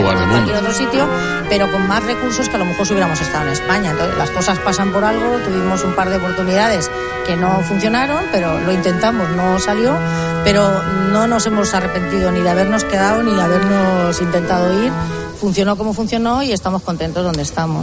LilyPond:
<<
  \new Staff \with { instrumentName = "oboe" } { \time 4/4 \tempo 4 = 125 ais'4 dis''4 f''4 g''4 | dis''4 gis''2 fis''4 | e''8. fis''8. dis''4 cis''8 dis''8 e''8~ | e''8 fis''4 dis''2 gis''8~ |
gis''2~ gis''8 fis''8 e''8 dis''8~ | dis''8 e''2.~ e''8~ | e''2 fis''8 e''8 d''4~ | d''4 e''8 d''8 c''4 b'4 | }
  \new Staff \with { instrumentName = "trumpet" } { \time 4/4 f'4 ais'4 gis'4 g'4 | c''2 cis''2 | b'8 cis''4. b'16 ais'16 gis'4 fis'8 | gis'8 ais'4 b'2~ b'8~ |
b'4. cis''2 b'8~ | b'1 | cis''8 d''8 e''8 cis''8 d''4 g'8 a'8 | b'2~ b'8 a'4 gis'8 | }
  \new Staff \with { instrumentName = "cello" } { \time 4/4 cis'8 c'8 ais4 c'8 d'8 dis'4~ | dis'2 f'4 fis'4 | gis'8 fis'2 e'8 dis'8 cis'8~ | cis'8 fis'2. e'8~ |
e'2~ e'8 fis'4.~ | fis'8 gis'2.~ gis'8 | a'2. d'4 | g'8 f'8 e'2. | }
  \new Staff \with { instrumentName = "double bass" } { \time 4/4 ais8 gis8 g4 f4 dis4 | gis2 cis'8 c'8 ais8 b8 | gis8 ais8 fis8 b8 gis8 cis'8 b8 ais8 | gis8 fis4 b2 e8~ |
e8 e'8 dis'8 cis'8 b8 a8 fis8 b8~ | b8 e2.~ e8 | a8 b8 cis'8 a8 d'8 cis'8 b8 a8 | g4 gis4 a4 e4 | }
>>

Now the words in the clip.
lugar del cualquier mundo. otro sitio, pero con más recursos que a lo mejor si hubiéramos estado en España. Entonces, las cosas pasan por algo, tuvimos un par de oportunidades que no funcionaron, pero lo intentamos, no salió, pero no nos hemos arrepentido ni de habernos quedado ni de habernos intentado ir. Funcionó como funcionó y estamos contentos donde estamos.